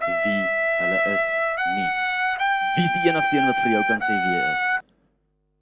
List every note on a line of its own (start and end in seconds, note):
0.00 1.57 E5
1.57 2.37 F#5
2.39 3.99 G5
4.00 4.80 F#5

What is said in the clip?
wie hulle is nie. Wie's die enigste een wat vir jou kan sê wie hy is?